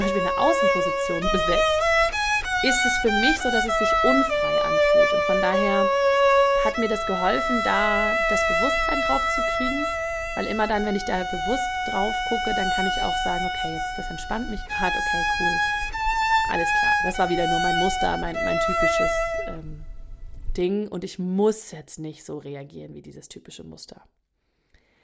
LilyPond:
\new Staff \with { instrumentName = "violin" } { \time 4/4 \tempo 4 = 98 cis''2 dis''4 e''8 gis''8 | fis''4 g''8 fis''8 e''4 d''4~ | d''4 cis''2 e''4~ | e''1~ |
e''4. fis''2~ fis''8~ | fis''1 | gis''2 a''4 gis''4 | fis''2 e''2 | }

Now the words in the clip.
Beispiel eine Außenposition besetzt, ist es für mich so, dass es sich unfrei anfühlt. Und von daher hat mir das geholfen, da das Bewusstsein drauf zu kriegen, weil immer dann, wenn ich da bewusst drauf gucke, dann kann ich auch sagen, okay, jetzt das entspannt mich gerade, okay, cool, alles klar. Das war wieder nur mein Muster, mein, mein typisches ähm, Ding und ich muss jetzt nicht so reagieren wie dieses typische Muster.